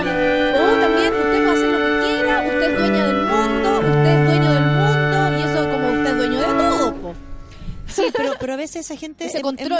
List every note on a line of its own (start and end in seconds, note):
0.00 0.55 B3
0.00 0.54 D4
0.00 0.56 B4
0.00 1.11 G5
0.55 1.09 C#4
0.55 1.12 E4
0.55 2.17 A4
1.11 2.18 D4
1.11 3.27 D4
1.11 2.73 F#5
2.17 2.72 B3
2.17 3.25 B4
2.74 3.27 G3
2.74 3.82 E5
3.27 3.81 A3
3.27 3.81 C#4
3.27 6.93 A4
3.81 5.84 D3
3.81 6.37 D4
3.81 6.37 F#5
5.85 6.39 D4
6.37 6.94 C#4
6.37 6.91 E4
6.37 6.91 E5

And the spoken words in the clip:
también. O también usted puede hacer lo que quiera, usted es dueña del mundo, usted es dueño del mundo y eso como usted es dueño de todo, po. Sí, pero, pero a veces esa gente Ese es, control.